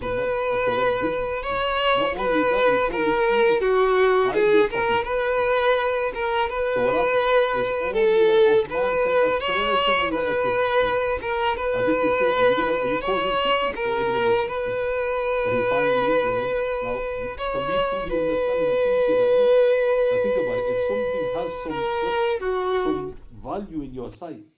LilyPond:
\new Staff \with { instrumentName = "violin" } { \time 4/4 \tempo 4 = 83 b'2 cis''4 b'4 | ais'4 fis'4 gis'8 ais'8 b'4~ | b'8 ais'8 b'2 a'4 | b'4 cis''4 b'4. ais'8 |
b'2 cis''4 ais'4 | b'1 | cis''4 b'2.~ | b'2 ais'4 fis'4 | }